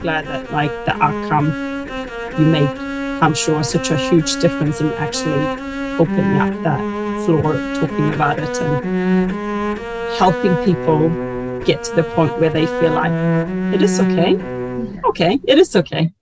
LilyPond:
\new Staff \with { instrumentName = "cello" } { \time 4/4 \tempo 4 = 129 cis'8 c'8 ais4 gis4 cis'4 | c'8 ais8 c'4 cis'4 ais4 | c'4 cis'4 ais4 c'4 | cis'4 g4 gis2 |
cis'4 gis8 ais8 b4 fis4 | gis4 ais4 b4 b,4~ | b,4 ais2 b4 | e4 fis2 b,4 | }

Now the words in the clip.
glad that like the outcome you made. I'm sure such a huge difference in actually opening up that floor, talking about it, and helping people get to the point where they feel like it is okay. Yeah. Okay, it is okay.